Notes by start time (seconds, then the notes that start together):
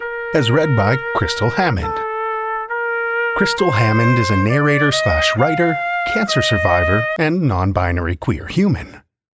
0.00 A#4
1.82 A4
2.68 A#4
3.57 C5
4.49 D5
4.91 D#5
5.38 F5
6.27 D#5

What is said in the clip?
as read by Krystal Hammond. Krystal Hammond is a narrator slash writer, cancer survivor, and non binary queer human.